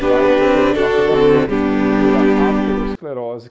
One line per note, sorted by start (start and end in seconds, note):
0.00 0.38 B3
0.00 1.11 D4
0.00 0.75 G4
0.00 0.74 B4
0.38 0.75 C4
0.74 1.11 D4
0.74 1.47 F#4
0.74 1.48 A4
1.11 1.47 D3
1.11 1.50 C4
1.47 2.95 G3
1.47 2.95 B3
1.47 2.95 D4
1.47 2.95 G4